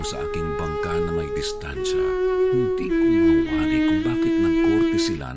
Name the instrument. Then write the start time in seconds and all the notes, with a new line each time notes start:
viola
0.00 G#4
1.75 F#4
2.89 E4
3.45 D#4
4.02 E4